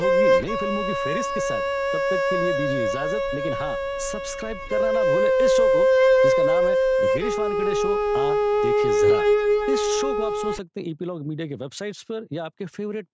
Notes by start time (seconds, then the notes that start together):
0.00 C5
0.47 C#5
4.69 C5
7.19 G#4